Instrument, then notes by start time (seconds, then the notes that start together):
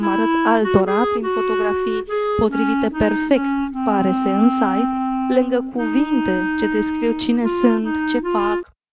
clarinet
0.01 E4
0.61 F#4
0.83 G#4
1.20 F#4
2.06 G#4
2.48 C#4
2.90 D#4
3.31 C#4
3.70 C4
5.75 D#4
7.41 F4
7.81 D#4
8.21 F4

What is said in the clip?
mă arăt altora prin fotografii potrivite perfect pare se în site, lângă cuvinte ce descriu cine sunt, ce fac,